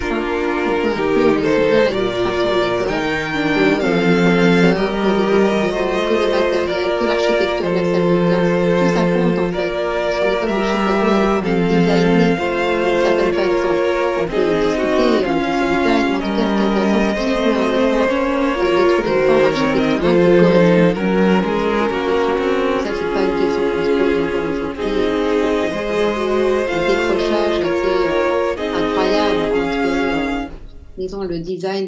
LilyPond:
<<
  \new Staff \with { instrumentName = "violin" } { \time 4/4 \tempo 4 = 63 ais'4. c''8 d''4 g''4 | f''4 dis''2 d''4 | c''2 d''4 e''4 | f''2 cis''4 dis''4 |
f''4 dis''2 cis''4 | c''8 cis''16 dis''16 c''4 ais'2 | gis'2 dis''2 | f''8 dis''8 cis''4 dis''4 f''4 | }
  \new Staff \with { instrumentName = "violin" } { \time 4/4 f'4 g'8 a'8 ais'2 | a'4 ais'4 c''4 ais'4 | a'2 ais'2 | a'4 c''4 ais'4 gis'8 fis'8 |
f'4 ais'4 c''4. ais'8~ | ais'4 a'4 ais'8 gis'8 fis'4 | f'2 gis'4 c''4~ | c''4 ais'4 gis'2 | }
  \new Staff \with { instrumentName = "viola" } { \time 4/4 d'4 dis'4 f'4 dis'8 d'8 | c'4 g'4 f'2~ | f'2. g'4 | c'4 f'2 dis'4 |
cis'2 c'4 cis'8 f'8 | fis'8 c'8 f'8 dis'8 cis'2~ | cis'2 dis'4 gis'8 fis'8 | f'2 dis'4 cis'4 | }
  \new Staff \with { instrumentName = "cello" } { \time 4/4 ais4 dis4 ais,4 dis4 | f4 g4 a4 ais4 | f2 ais4 g4 | f4 a4 ais4 c'4 |
cis'4 g4 a4 ais4 | dis4 f4 fis8 gis8 ais8 c'8 | cis'2 c'4 gis4 | a4 ais4 c'4 cis'4 | }
>>